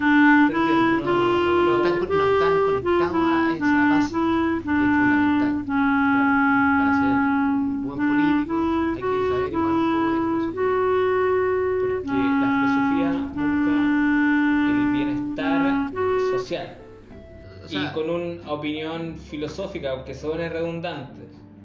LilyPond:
\new Staff \with { instrumentName = "clarinet" } { \time 4/4 \tempo 4 = 117 d'4 e'4 f'2 | g'4. f'8 e'4 d'4 | e'4 d'2 cis'4~ | cis'2.~ cis'8 d'8~ |
d'8 e'4 fis'4 e'4.~ | e'8 fis'2. cis'8~ | cis'2 d'2~ | d'2 cis'4 fis'4 | }